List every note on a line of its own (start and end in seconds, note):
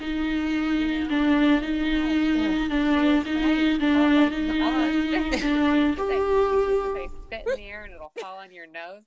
0.00 1.08 D#4
1.10 1.61 D4
1.61 2.69 D#4
2.69 3.23 D4
3.25 3.79 D#4
3.79 4.30 D4
4.30 5.38 D#4
5.41 5.95 D4
5.97 7.05 G4